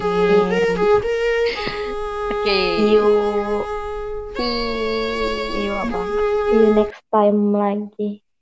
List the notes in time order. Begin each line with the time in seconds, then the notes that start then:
0.00 G#4
0.50 A#4
0.76 G#4
1.02 A#4
1.55 G#4
4.35 C#5
5.90 G#4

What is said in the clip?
Amin. Oke. See you, See you apa? See you next time lagi.